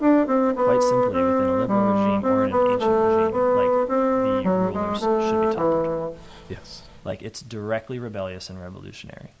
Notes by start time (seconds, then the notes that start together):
0.00 D4
0.26 C4
0.55 B3
1.12 C4
1.67 G3
2.21 C4
2.50 B3
2.79 A3
3.31 B3
3.88 C4
4.43 F#3
4.73 G#3
5.00 A3
5.56 E3